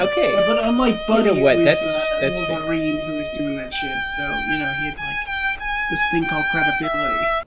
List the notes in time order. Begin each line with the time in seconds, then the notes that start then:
0.00 D5
0.62 D#5
3.71 G5
4.97 G#5
5.25 G5
5.59 G#5
6.21 G5
6.82 E5